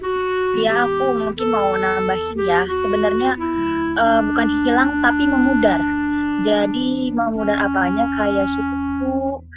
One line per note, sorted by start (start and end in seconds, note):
0.01 0.67 F#4
0.67 1.34 G4
1.37 2.35 A4
2.35 2.66 G4
2.66 3.33 F#4
3.37 3.99 E4
3.99 7.32 D4
7.34 9.33 C#4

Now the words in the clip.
Ya aku mungkin mau nambahin ya. Sebenarnya uh, bukan hilang tapi memudar. Jadi memudar apanya? Kayak suku